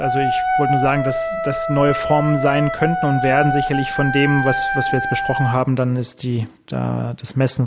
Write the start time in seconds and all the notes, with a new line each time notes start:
0.00 F#5
0.93 E5
2.77 F#5
3.71 G5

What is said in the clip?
Also ich wollte nur sagen, dass das neue Formen sein könnten und werden. Sicherlich von dem, was, was wir jetzt besprochen haben, dann ist die, da, das Messen